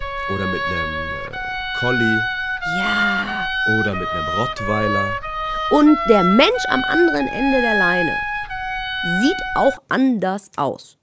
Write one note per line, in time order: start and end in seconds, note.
0.00 1.30 C#5
1.32 2.61 F#5
2.61 3.26 F5
3.26 3.91 F#5
3.92 4.56 D#5
4.56 5.21 C#5
5.21 5.85 D#5
5.85 6.50 E5
6.53 7.18 F#5
7.18 8.49 G#5
8.49 9.77 F#5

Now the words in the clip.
Oder mit einem äh, Collie Ja. oder mit einem Rottweiler. Und der Mensch am anderen Ende der Leine sieht auch anders aus.